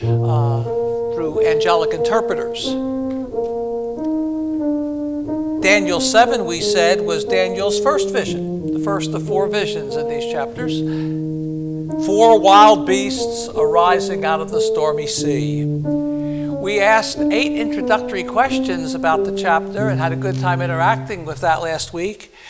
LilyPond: \new Staff \with { instrumentName = "tuba" } { \time 4/4 \tempo 4 = 91 ais,4 ais4 a4 ais4 | c'4 ais4 dis'4 d'4 | dis'8 d'8 c'8 ais8 gis4 ais8 gis8 | g8 f8 dis4 gis4 ais4 |
dis2 dis'4 d'8 c'8 | ais8 a8 g4 a4 d4 | d'4 cis'4 d'4 b4 | c'4 g4 c2 | }